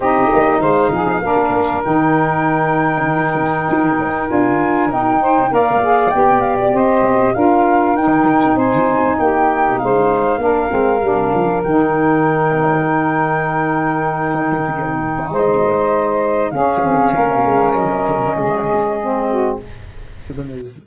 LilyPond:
<<
  \new Staff \with { instrumentName = "flute" } { \time 4/4 \tempo 4 = 98 dis''4 f''2 g''4~ | g''2. gis''4 | g''4 f''4 g''8 f''16 d''16 dis''4 | f''4 g''4 gis''4 g''4 |
f''2. g''4~ | g''1~ | g''4 dis''2 f''4~ | f''4 dis''2. | }
  \new Staff \with { instrumentName = "saxophone" } { \time 4/4 g'4 c''8 gis'8 ais'2~ | ais'1~ | ais'8 c''8 d''2 c''4 | ais'2 c''4 g'4 |
c''4 ais'2.~ | ais'1~ | ais'4 c''2 gis'4 | ais'2 gis'4. fis'8 | }
  \new Staff \with { instrumentName = "saxophone" } { \time 4/4 dis'2 d'4 dis'4~ | dis'2. f'4 | dis'4 ais'8 gis'8 g'2 | f'4 dis'2.~ |
dis'4 d'8 c'8 d'4 dis'4~ | dis'1~ | dis'2. cis'4~ | cis'2. c'4 | }
  \new Staff \with { instrumentName = "tuba" } { \time 4/4 c'8 ais8 gis8 f8 ais4 dis4~ | dis2 dis'4 d'4 | dis'4 ais4 b4 c'4 | d'4 dis'4 c'4 ais4 |
gis4 ais8 gis8 g8 f8 dis4~ | dis1~ | dis4 gis2 cis'8 c'8 | ais8 gis8 fis4 gis2 | }
>>